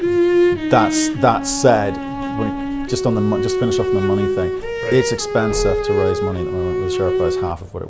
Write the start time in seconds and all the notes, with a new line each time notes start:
0.00 F4
0.56 D#4
1.15 C#4
2.87 F#4
4.62 A#4
5.18 G#4
6.35 F#4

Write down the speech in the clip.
that's that said, when it just on the just finish off on the money thing. Right. It's expensive to raise money at the moment with share price half of what it